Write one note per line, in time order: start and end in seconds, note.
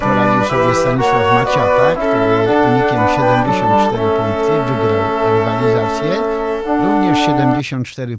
0.00 0.49 G3
0.00 0.48 D4
0.00 0.98 B4
0.00 0.48 D5
0.48 0.97 E3
0.48 0.97 G4
0.48 0.98 E5
0.97 1.47 A#3
0.97 1.94 F#4
0.97 1.45 C#5
0.97 1.45 F#5
1.45 1.97 B3
1.45 1.94 B4
1.45 1.94 D5
1.94 2.46 C#4
1.94 2.44 E4
1.94 2.95 A4
1.94 2.45 E5
2.44 3.92 D4
2.44 2.95 D4
2.44 3.19 F#5
2.95 3.44 B3
2.95 3.45 B4
3.20 3.45 G5
3.46 3.68 F#3
3.46 7.60 A4
3.46 3.95 A5
3.68 3.92 G3
3.92 6.63 A3
3.92 6.64 C#4
3.92 6.63 E5
6.63 7.60 D4
6.63 7.60 F#5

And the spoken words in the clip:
poradził sobie Stanisław Maciata, który wynikiem 74 punkty wygrał rywalizację. Również 74